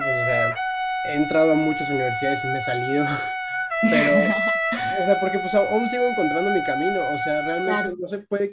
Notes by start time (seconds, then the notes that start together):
0.00 E5
0.55 F#5
3.70 E5
4.75 F#5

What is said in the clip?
pues, o sea, he entrado a muchas universidades y me he salido, pero, o sea, porque pues aún sigo encontrando mi camino, o sea, realmente no se puede